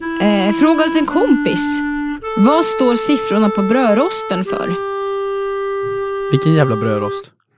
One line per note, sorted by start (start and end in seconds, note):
0.01 1.07 E4
1.07 2.18 D4
2.21 4.43 A4
4.45 7.23 G4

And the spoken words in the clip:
eh, frågar åt en kompis. Vad står siffrorna på brödrosten för? Vilken jävla brödrost.